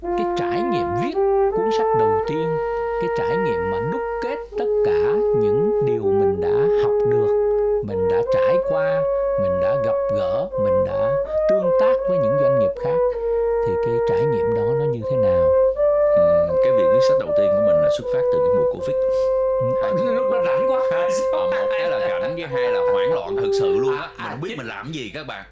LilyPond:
\new Staff \with { instrumentName = "horn" } { \time 4/4 \tempo 4 = 80 f'4. g'8 a'4 ais'4~ | ais'2 gis'2 | g'8 gis'2 ais'8 c''8 cis''8~ | cis''2 c''8 cis''8 dis''8 c''8 |
cis''4 b'8 ais'2~ ais'8 | c''4 d''4 c''4 d''4 | b'4 c''2.~ | c''2 b'4 g'4 | }